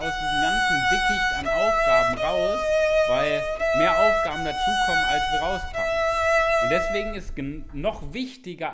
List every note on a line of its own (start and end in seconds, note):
0.00 1.43 F#5
1.44 2.16 E5
2.17 3.59 D#5
3.59 4.30 E5
4.30 5.73 F#5
5.73 7.16 E5